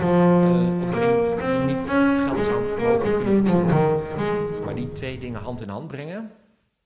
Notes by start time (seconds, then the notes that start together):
0.00 F3
0.93 A#3
1.40 C4
1.86 C#4
2.36 G#3
2.78 A#3
3.03 G#3
3.24 G3
3.46 F3
3.70 D#3
4.17 G#3